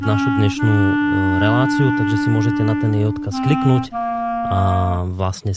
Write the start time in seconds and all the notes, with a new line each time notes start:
0.00 C#4
0.55 D4
3.30 C4
3.91 A#3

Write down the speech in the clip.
našu dnešnú e, reláciu, takže si môžete na ten jej odkaz kliknúť a vlastne